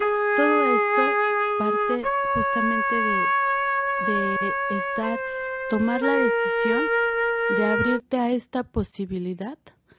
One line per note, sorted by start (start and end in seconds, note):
0.00 2.00 G#4
2.03 5.02 C#5
5.02 6.01 C5
6.01 8.00 A#4